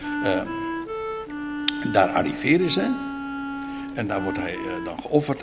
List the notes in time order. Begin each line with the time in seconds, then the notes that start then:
0.01 D4
0.43 E4
0.86 A4
1.26 D4
2.57 C#4
4.06 D4
4.51 E4